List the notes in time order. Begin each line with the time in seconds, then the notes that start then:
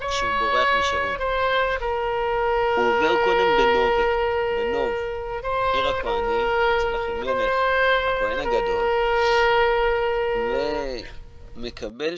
0.00 C#5
1.18 C5
1.80 A#4
5.42 C5
6.05 A#4
7.25 C5
8.44 A#4